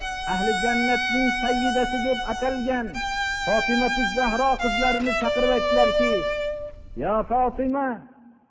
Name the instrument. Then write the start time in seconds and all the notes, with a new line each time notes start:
violin
0.00 F#5
2.93 G5
4.58 F5
5.06 E5
5.23 D5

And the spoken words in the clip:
Ahli jannatning sayyidasi deb atalgan fotimati zahro qizlarini chaqirib aytdilarki yo fotima